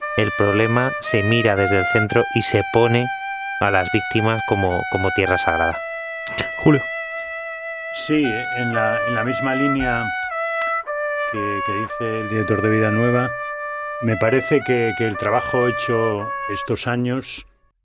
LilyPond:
\new Staff \with { instrumentName = "trumpet" } { \time 4/4 \tempo 4 = 115 d''2 dis''4 f''4 | g''2. fis''4 | g''4 fis''4 g''4 e''4~ | e''2.~ e''8. fis''16~ |
fis''8. d''4 e''4 fis''4 e''16~ | e''8. d''4 cis''4 d''4~ d''16~ | d''2. e''4 | fis''4 d''2 cis''4 | }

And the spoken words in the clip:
el problema, se mira desde el centro y se pone a las víctimas como, como tierra sagrada. Julio. Sí, en la, en la misma línea que, dice el director de Vida Nueva, me parece que, el trabajo hecho estos años,